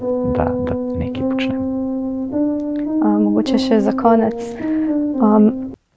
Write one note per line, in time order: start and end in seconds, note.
0.00 1.14 B3
1.15 2.29 C4
2.32 2.85 D4
2.85 3.42 D#4
3.45 4.02 C4
4.02 4.59 A#3
4.59 4.87 D#4
4.87 5.13 D4
5.13 5.70 C4